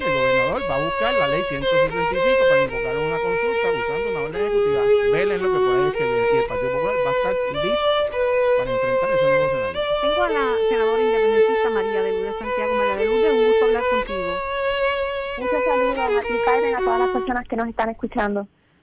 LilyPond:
\new Staff \with { instrumentName = "violin" } { \time 4/4 \tempo 4 = 111 c''4 cis''2 c''8 ais'8 | c''4 ais'2. | gis'2 fis'4 ais'4 | b'2 d''4 b'4 |
c''2 d''4 a'4~ | a'2. b'4 | a'4. b'8 cis''2~ | cis''8 b'4 ais'16 gis'16 ais'4 fis'4 | }